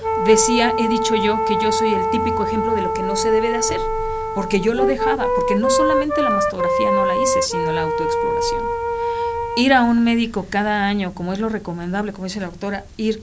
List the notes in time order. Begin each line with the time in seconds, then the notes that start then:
0.00 A4
4.71 G4
4.95 A4
5.17 B4
5.60 C5
6.07 D5
6.56 C5
7.49 A#4